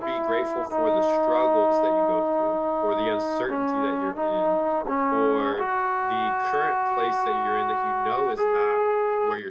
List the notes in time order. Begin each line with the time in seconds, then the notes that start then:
0.00 E4
0.69 D#4
3.48 C#4
4.15 D#4
4.87 C#4
5.58 F#4
8.37 G#4